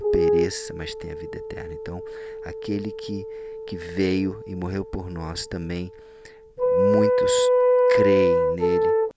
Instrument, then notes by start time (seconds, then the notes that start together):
horn
0.00 G#4
0.49 A4
6.58 B4
8.59 A4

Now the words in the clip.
pereça, mas tenha vida eterna. Então, aquele que, que veio e morreu por nós também, muitos creem nele